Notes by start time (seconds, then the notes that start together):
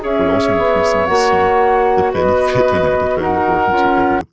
0.00 C#4 G#4 C#5 E5
0.58 B3
1.06 A#3 F#4 F#5
2.12 B3 B4 D#5
3.18 D#4 A#4 F#5
3.69 C#4 F4